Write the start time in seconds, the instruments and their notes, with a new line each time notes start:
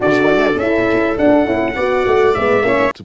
0.00 tuba D4, horn F#4, viola A4, trumpet D5
0.56 tuba C#4, horn E4, trumpet E5
1.17 horn D4, tuba D4, trumpet F#5
1.45 tuba C#4, horn E4
1.75 tuba B3, horn F#4, viola D5
2.06 tuba A3
2.34 tuba G#3, horn B3, trumpet E5
2.61 tuba A#3, horn C#4, viola C#5